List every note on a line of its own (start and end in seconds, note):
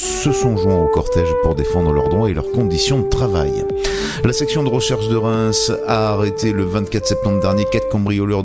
0.01 0.26 F#4
0.26 0.51 G4
0.53 1.04 A4
1.04 1.54 B4
1.54 2.32 A4
2.33 4.14 G4
4.15 6.99 A4
6.99 7.98 C5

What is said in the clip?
se sont joints au cortège pour défendre leurs droits et leurs conditions de travail. La section de recherche de Reims a arrêté le 24 septembre dernier quatre cambrioleurs